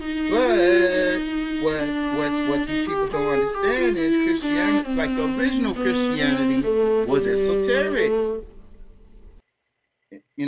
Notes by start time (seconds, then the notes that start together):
0.00 D#4
0.45 F4
0.89 D#4
1.79 D4
2.67 D#4
2.86 G4
3.12 G#4
3.54 G4
3.77 F4
3.95 E4
4.42 D4
4.83 C4
5.75 B3
6.17 C4
6.63 A3
7.07 G3
7.96 A3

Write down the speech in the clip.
but what what what these people don't understand is Christianity, like the original Christianity, was esoteric. You